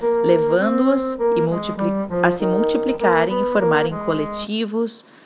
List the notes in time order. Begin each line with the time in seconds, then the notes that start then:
0.00 A#3
0.58 C4
1.18 A#3
1.50 G#3
1.76 G3
2.09 F3
2.38 D#3
2.99 A#3
3.28 B3
3.59 A#3
3.89 G#3